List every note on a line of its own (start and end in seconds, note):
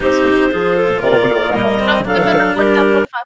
0.00 0.53 C4
0.00 0.51 D#4
0.00 0.51 G4
0.00 1.02 C5
0.51 1.01 F3
0.51 1.54 F4
0.51 0.76 G#4
0.76 1.00 A4
1.00 1.52 A#3
1.00 2.02 A#4
1.00 1.53 D5
1.53 2.04 G3
1.53 1.79 A#3
1.53 2.04 D#5
1.79 2.04 C4
2.04 2.56 F#3
2.04 3.05 D4
2.04 2.54 A4
2.04 2.58 F5
2.54 3.05 G3
2.54 3.05 G4
2.54 3.05 A#4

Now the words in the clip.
razón. Mejor el programa, ¿no? Róbenme una puerta, porfa,